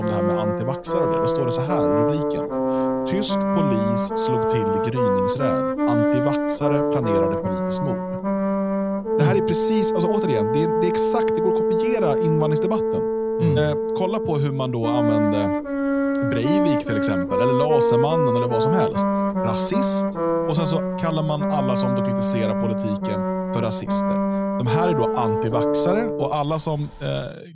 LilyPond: \new Staff \with { instrumentName = "bassoon" } { \time 4/4 \tempo 4 = 73 f4 e4 d4 c4 | g4 a4 b8 c'8 d'4 | d8 e8 fis4 g4 a4~ | a1~ |
a2 d'4 cis'4 | d'8 cis'8 b8 ais8 b8 a8 g8 fis8 | g8 e8 fis4 g2 | fis4 g4 a4 d4 | }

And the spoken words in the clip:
om det här med antivaxare och det. Då står det så här, rubriken. Tysk polis slog till gryningsräd. Antivaxare planerade politiskt mord. Det här är precis, alltså återigen, det är, det är exakt, det går att kopiera invandringsdebatten. Mm. Eh, kolla på hur man då använde Breivik till exempel, eller Lasermannen eller vad som helst. Rasist, och sen så kallar man alla som då kritiserar politiken för rasister. De här är då antivaxare och alla som eh,